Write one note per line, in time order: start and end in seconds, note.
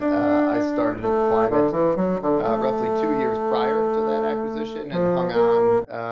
0.00 0.95 D4
1.01 1.49 A3
1.49 1.71 D3
1.71 1.95 E3
1.95 2.20 F#3
2.21 2.42 D3
2.42 4.86 A3
4.92 5.32 F3
5.32 5.81 A#3